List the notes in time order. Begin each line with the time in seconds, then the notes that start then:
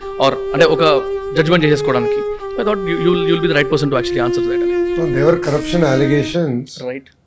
0.00 G4
1.59 G#4
2.39 G4
3.93 F4
5.53 D#4